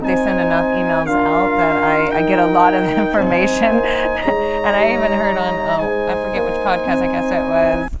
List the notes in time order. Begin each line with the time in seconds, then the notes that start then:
0.00 C4 D#4 C5 G#5
1.05 D4 F4 A#4 F5
2.11 D#4 G5
3.14 C4 C5 G#5
3.68 A#3
4.20 G#3 C#5 A#5
4.74 G3
5.78 G#3 C5 G#5
6.33 A#3
6.84 C4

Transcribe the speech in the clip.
they send enough emails out that I, I get a lot of information. And i even heard on oh i forget which podcast i guess it was